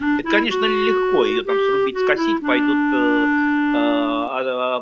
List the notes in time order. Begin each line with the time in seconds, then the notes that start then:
0.00 D4
0.23 E4
0.47 F#4
1.44 G4
1.92 F#4
2.15 E4
2.41 D4